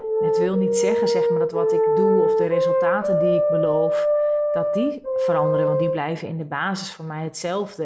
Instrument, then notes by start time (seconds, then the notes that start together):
horn
0.00 A4
0.52 A#4
1.52 A4
2.50 C5
3.00 D5
5.04 C5